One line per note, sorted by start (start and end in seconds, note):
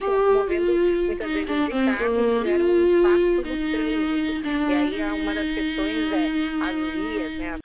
0.00 0.47 G4
0.47 1.21 F4
1.21 1.46 D#4
1.48 1.71 D4
1.71 1.95 C4
1.99 2.44 A#3
2.44 3.43 F4
3.44 4.42 D#4
4.44 4.91 D4
4.91 7.61 D#4